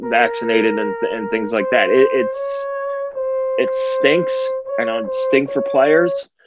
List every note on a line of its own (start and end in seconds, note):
0.01 1.57 A#4
1.57 2.33 C5
2.33 3.11 C#5
3.14 4.65 C5
4.65 5.04 C#5
5.04 5.43 C5
5.45 6.23 C#5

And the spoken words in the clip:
vaccinated and and things like that. It, it's it stinks and it stink for players.